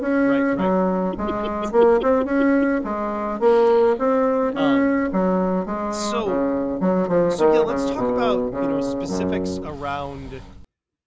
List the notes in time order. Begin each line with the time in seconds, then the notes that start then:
0.00 C#4
0.57 F#3
1.17 G#3
1.71 A#3
2.02 C4
2.24 C#4
2.84 G#3
3.39 A#3
3.98 C4
4.53 C#4
5.12 F#3
5.66 G#3
6.24 C#3
6.80 F#3
7.08 F3
7.37 D#3
7.66 C#3
7.96 B2
8.51 C#3
9.07 F#2